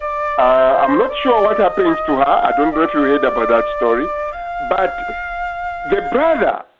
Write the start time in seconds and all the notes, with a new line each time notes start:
0.00 D5
0.56 C5
1.09 D5
1.63 D#5
2.18 F5
2.71 D5
4.32 F5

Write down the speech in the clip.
Uh, I'm not sure what happened to her. I don't know if you heard about that story. But the brother